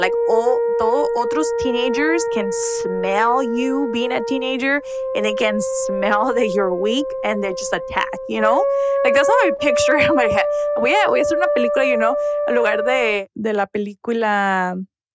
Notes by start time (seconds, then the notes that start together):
0.00 A#4
4.76 C5
8.36 C#5
9.59 D5